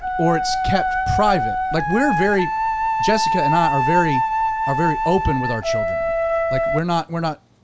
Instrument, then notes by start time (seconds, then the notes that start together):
flute
0.00 F#5
1.76 G#5
2.36 A5
5.62 E5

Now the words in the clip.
or it's kept private. Like we're very Jessica and I are very are very open with our children. Like we're not we're not